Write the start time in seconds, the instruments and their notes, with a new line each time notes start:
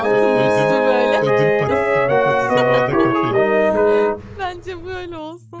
0.00 tuba G#3, trombone D#4, horn C5, trumpet G#5
1.25 trombone G#4, trumpet D#5
1.68 tuba C#4, horn C#5, trumpet E5
2.08 tuba A#3, trombone F#4, trumpet F#5
2.48 tuba B3, horn B4, trumpet D#5
2.91 tuba E4, trombone G4, horn A#4, trumpet C#5
3.10 horn G#4, trombone G#4
3.30 tuba G3, horn A#4, trumpet D#5
3.36 trombone D#4
3.71 tuba G#3, horn G#4, trumpet B4